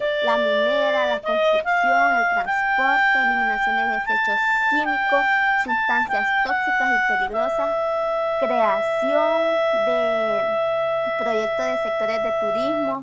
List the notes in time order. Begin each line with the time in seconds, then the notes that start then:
0.00 D5
1.22 D#5
1.64 F5
2.45 G5
4.06 A5
4.84 G5
5.66 A5
6.07 G5
6.47 F#5
7.32 E5